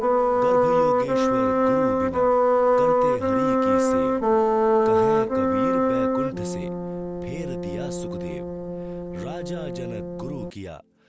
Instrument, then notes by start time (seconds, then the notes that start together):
bassoon
0.00 B3
1.06 C4
2.11 B3
3.19 C4
4.21 A3
5.28 C4
6.32 F3